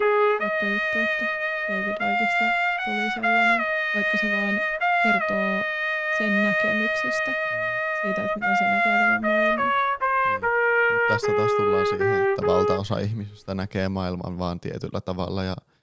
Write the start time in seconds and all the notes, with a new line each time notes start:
0.00 G#4
0.39 D#5
1.99 F5
2.78 F#5
3.23 F5
3.58 D#5
4.80 F5
5.20 D#5
8.41 F5
9.22 D#5
9.57 C#5
10.01 C5
10.42 A#4
11.22 G#4
11.99 G4
12.42 G#4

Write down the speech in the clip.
läppä juttu, että David Aikista tuli sellainen, vaikka se vaan kertoo sen näkemyksistä mm. siitä, että miten se näkee tämän maailman. Niin, mutta tässä taas tullaan siihen, että valtaosa ihmisistä näkee maailman vaan tietyllä tavalla ja